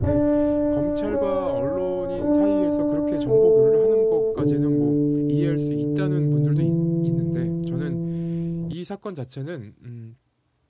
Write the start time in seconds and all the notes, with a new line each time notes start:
0.02 D4
1.10 C#4
2.20 D4
3.26 A3
4.38 D3
6.55 E3